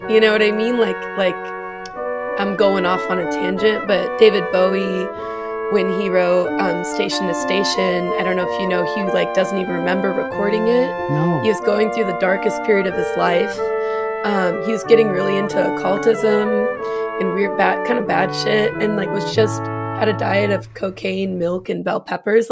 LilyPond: <<
  \new Staff \with { instrumentName = "trumpet" } { \time 4/4 \tempo 4 = 93 cis''2. d''4 | e''4 fis''8 e''8 d''2 | cis''2 fis''8. f''16 a''4 | b''16 c'''8. ais''8 a''8 g''2 |
a''2 f''2 | g''4 e''2 d''4 | fis''4 e''8 d''8 cis''4 d''4 | b'2 a'2 | }
  \new Staff \with { instrumentName = "horn" } { \time 4/4 ais'2. b'4 | a'2 b'2 | a'2. d''4 | dis''4 d''2 c''4~ |
c''2 d''2~ | d''2 cis''4 a'4~ | a'4 b'4 a'2~ | a'4 gis'4 e'2 | }
  \new Staff \with { instrumentName = "trombone" } { \time 4/4 fis'1 | e'4 d'8 e'8 fis'4 e'4~ | e'2 d'4 f'4~ | f'2. e'4 |
f'2. d'4 | ais'4 a'4. g'8 fis'8 f'8 | d'8 cis'8 b4 e'4 d'4 | fis'4 e'8 d'8 cis'2 | }
  \new Staff \with { instrumentName = "tuba" } { \time 4/4 fis2. b8 cis'8 | d'8 cis'8 d'8 cis'8 b8 a8 gis4 | a2 d'4. c'8 | ais8 a8 ais8 a8 ais4 c'4 |
f4 f'4 ais2 | a8 g8 a2 d4 | d'4 gis4 a4 fis4 | d4 e4 a,2 | }
>>